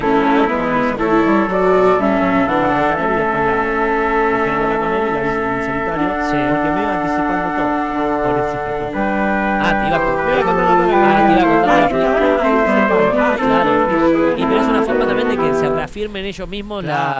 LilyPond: <<
  \new Staff \with { instrumentName = "flute" } { \time 4/4 \tempo 4 = 121 a'4 b'4 cis''4 d''4 | e''4 fis''4 e''2~ | e''1 | fis''1~ |
fis''2 g''2~ | g''4 a''4 g''4 f''4 | e''2 d''4 c''8 b'8~ | b'4 a'4 b'8. a'16 g'4 | }
  \new Staff \with { instrumentName = "trumpet" } { \time 4/4 e'2 a'2~ | a'1~ | a'1~ | a'1~ |
a'2 b'2 | c''8 b'8 a'4 b'4 c''8 d''8 | g'4 c''4. b'8 a'4~ | a'8 gis'8 e'4 fis'4 e'4 | }
  \new Staff \with { instrumentName = "viola" } { \time 4/4 cis'4 b4 e'4 fis'4 | cis'4 d'4 cis'2~ | cis'1 | d'1~ |
d'1 | g'4. f'4 e'4 d'8 | c'8 d'8 c'8 b8 a8 b8 c'8 d'8 | e'4 c'4 b2 | }
  \new Staff \with { instrumentName = "bassoon" } { \time 4/4 a4 gis4 a8 g8 fis4 | g8 fis8 e8 d8 a2~ | a1 | d'1 |
d2 g2 | e4 f4 g4 a8 b8 | c'8 b8 a8 g8 fis8 gis8 a4 | e4 a4 dis4 e4 | }
>>